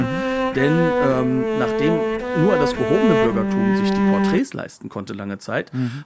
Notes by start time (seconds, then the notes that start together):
0.00 C4
0.56 B3
1.12 A3
2.20 B3
2.75 A3
3.29 G3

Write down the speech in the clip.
Mhm. Denn ähm, nachdem nur das gehobene Bürgertum sich die Porträts leisten konnte lange Zeit, Mhm.